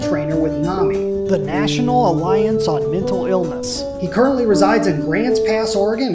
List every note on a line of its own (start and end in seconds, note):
0.00 0.74 D4
0.75 1.49 G3
1.49 2.24 D3
2.25 3.00 A3
3.01 3.74 B3
3.74 4.49 C#4
4.51 5.25 D4
5.25 5.99 A3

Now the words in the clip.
trainer with NAMI, the National Alliance on Mental Illness. He currently resides in Grants Pass, Oregon,